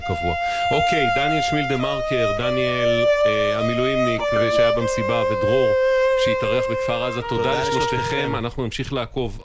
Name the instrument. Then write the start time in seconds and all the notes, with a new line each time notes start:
violin
0.00 F5
1.79 D#5
2.41 D5
3.58 D#5
4.20 D5
4.79 C5
7.20 A#4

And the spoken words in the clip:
קבוע. אוקיי, דניאל שמיל דה מרקר, דניאל אה, המילואימניק שהיה במסיבה ודרור שהתארח בכפר עזה, תודה תודה לשלושתכם. אנחנו נמשיך לעקוב